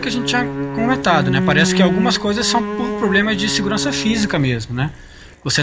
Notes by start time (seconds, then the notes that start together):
0.00 C#3
1.05 F#3
2.12 G#3
3.25 C#3